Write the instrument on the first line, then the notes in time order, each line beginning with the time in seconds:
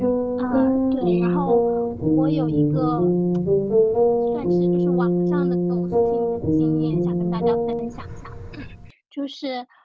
tuba
0.00 B3
0.52 C4
1.01 F3
1.46 A#3
2.01 D#3
2.50 D3
2.73 D#3
2.97 F3
3.45 G3
3.70 A3
3.93 A#3
4.43 F3
5.92 A#3
6.43 D#3
6.92 F3
7.40 A#3